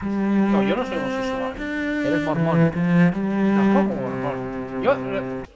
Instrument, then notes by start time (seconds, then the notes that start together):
cello
0.01 G3
0.78 C4
1.57 D4
2.33 E3
2.74 F3
3.12 G3
3.89 C3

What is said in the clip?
No, yo no soy homosexual. Eres mormón. Tampoco mormón. Yo eh,